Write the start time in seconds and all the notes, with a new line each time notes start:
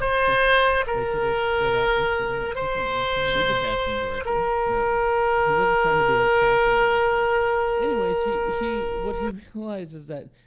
0.00 C5
0.86 A#4
2.55 C5
4.25 A#4